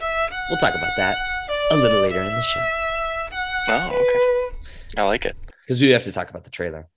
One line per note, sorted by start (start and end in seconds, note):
0.00 0.30 E5
0.31 1.48 F#5
1.48 2.08 D5
2.10 3.30 E5
3.31 3.90 F#5
3.90 4.50 B4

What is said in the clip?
we'll talk about that a little later in the show. Oh, okay. I like it. because we have to talk about the trailer.